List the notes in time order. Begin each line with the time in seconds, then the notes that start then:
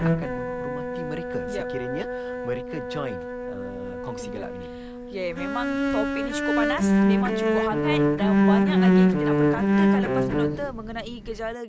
0.00 E3
0.21 B3
5.36 C#4
6.30 D4
6.78 G3
7.27 A3
7.71 D3
8.20 G3
8.66 F#3
9.13 D3
9.57 G3
10.06 C3
10.32 D3